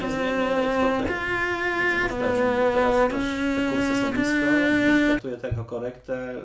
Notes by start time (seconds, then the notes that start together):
0.00 C4
1.08 F4
2.10 B3
3.10 C#4
4.15 D4